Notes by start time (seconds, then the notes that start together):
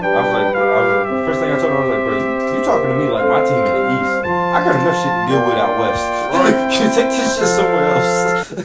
0.00 G3 D4 B4 G5
0.54 G4 F5
1.05 C4 C5 E5
2.68 A#3
3.17 A3 C4 F5
3.71 G3
4.23 F3 F4 A5
5.28 A#3 D5 G5
6.32 C4 E4 C5
7.39 F3 A4 F5